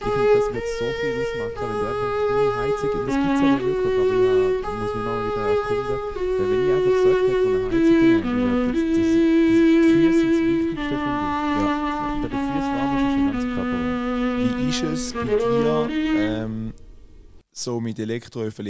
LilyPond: \new Staff \with { instrumentName = "viola" } { \time 4/4 \tempo 4 = 117 gis'4 ais'2 gis'4~ | gis'2 cis'4 fis'4~ | fis'4 gis'2. | fis'2. e'4 |
b4 e'2.~ | e'4 d'2. | cis'2 b2~ | b4. ais16 gis16 ais4 dis'4 | }